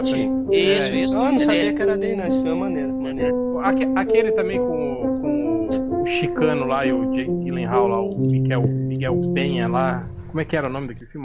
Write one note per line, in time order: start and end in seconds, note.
0.00 0.45 C4
0.46 0.91 G3
0.91 1.36 C4
1.36 1.79 D4
1.79 2.24 G3
2.26 3.17 C4
3.19 3.64 B3
3.64 4.06 C4
4.06 4.52 A3
4.52 4.98 B3
5.01 5.23 C4
5.23 5.44 D4
5.44 5.67 E4
5.68 5.90 C4
5.90 6.35 F4
6.35 6.81 B3
6.82 7.26 C4
7.26 7.71 F3
7.71 8.16 G3
8.16 9.07 C3
9.07 9.98 F3